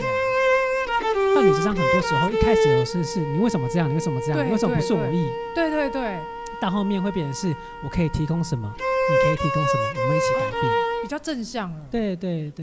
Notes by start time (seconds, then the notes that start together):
0.00 C5
0.86 A#4
1.02 A4
1.13 G4
1.76 C5
2.02 A#4
2.31 A4
2.86 A#4
8.78 C5
9.37 C#5
9.95 C5
10.51 A#4